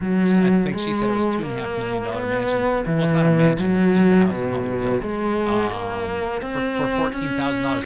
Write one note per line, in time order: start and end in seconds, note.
0.00 0.72 F#3
0.73 1.42 G#3
1.42 2.13 A#3
2.13 2.84 B3
2.85 3.57 E3
3.58 4.30 F#3
4.30 5.01 B2
5.02 5.71 G#3
5.71 6.41 A#3
6.41 7.12 C4
7.12 7.83 C#4